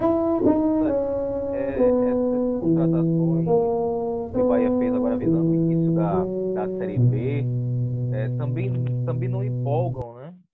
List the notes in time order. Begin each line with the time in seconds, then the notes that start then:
0.00 E4
0.45 D#4
0.87 C#4
1.77 B3
2.62 E3
3.46 A#3
4.34 B3
5.22 E3
6.09 F#3
6.95 B2